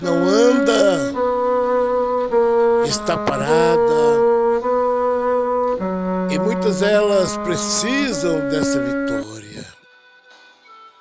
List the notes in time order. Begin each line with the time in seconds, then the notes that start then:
0.02 C#4
1.13 B3
2.30 A#3
2.88 G#3
3.46 A#3
4.61 B3
5.79 F#3
6.91 G#3
8.09 C#4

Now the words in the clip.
não anda, está parada, e muitas delas precisam dessa vitória.